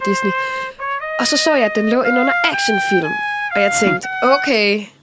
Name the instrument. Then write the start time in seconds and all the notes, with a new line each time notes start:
trumpet
0.00 C5
0.78 C#5
0.99 D#5
2.03 F5
2.52 G5
3.02 G#5
3.50 F5
4.02 F#5